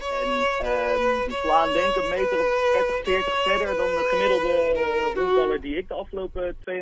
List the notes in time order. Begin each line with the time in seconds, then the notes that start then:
0.00 C#5
0.63 B4
1.30 C#5
2.15 B4
3.05 C#5
3.65 B4
4.75 A#4
5.15 F#4